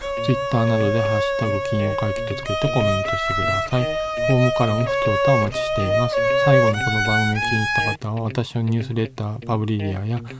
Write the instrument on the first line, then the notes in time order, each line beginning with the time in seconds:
violin
0.01 C#5
2.45 D#5
3.06 E5
3.70 D#5
4.86 C#5
5.52 D#5
6.12 C#5
6.73 F#5
7.34 G#5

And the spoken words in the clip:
Twitter などでハッシュタグ金曜回帰とつけてコメントしてください。フォームからもふつおたお待ちしています。最後にこの番組を気に入った方は私のニュースレター、パブリリアや